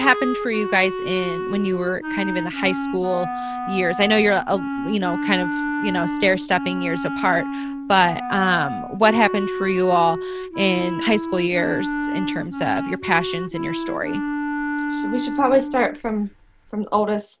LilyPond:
\new Staff \with { instrumentName = "clarinet" } { \time 4/4 \tempo 4 = 120 gis'4 fis'2. | dis'4 cis'4 b2~ | b4 cis'4 d'2~ | d'4 cis'2. |
b2 fis'2~ | fis'4 e'2 d'4~ | d'4 cis'4 fis'4 e'4 | d'1 | }